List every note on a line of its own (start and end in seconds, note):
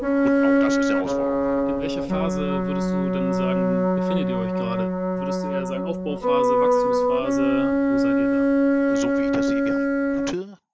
0.00 1.03 C#4
1.03 2.07 C#3
2.08 6.20 F#3
6.20 7.21 B3
7.21 10.32 C#4